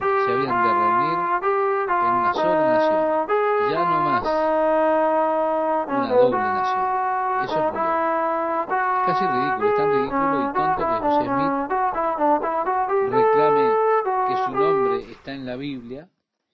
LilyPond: \new Staff \with { instrumentName = "trombone" } { \time 4/4 \tempo 4 = 128 g'4 f'2 g'4 | f'4 dis'2 gis'4 | f'4 dis'2.~ | dis'8 cis'8 b8 fis'2~ fis'8 |
dis'8 e'2 fis'4.~ | fis'8 gis'4 cis'4 fis'8 e'8 d'8 | cis'4 fis'8 e'8 d'8 e'8 fis'8 g'8 | a'2 fis'4 g'4 | }